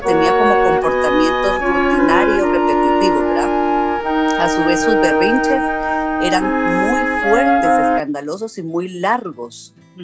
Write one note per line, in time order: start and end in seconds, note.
0.00 0.82 A#3
0.00 1.61 F#4
0.00 0.80 C#5
0.00 0.81 F#5
0.81 1.59 B3
0.81 1.59 D#5
0.81 2.41 G#5
1.59 2.39 C#4
1.59 4.01 F4
1.59 1.97 C#5
1.97 2.37 B4
2.39 3.99 D4
2.39 6.40 A#4
2.39 3.22 A#5
3.23 4.03 G#5
4.01 7.21 D#4
4.01 4.79 D#4
4.01 6.41 G5
4.79 5.59 D#3
5.61 6.39 D#4
6.39 7.19 C4
6.39 8.00 G#4
6.39 7.21 G#5
7.19 7.59 C#4
7.19 7.60 C#4
7.19 8.00 F5
7.60 8.00 C4
7.60 8.00 D#4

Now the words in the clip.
Tenía como comportamientos rutinarios, repetitivos, ¿verdad? A su vez sus berrinches eran muy fuertes, escandalosos y muy largos.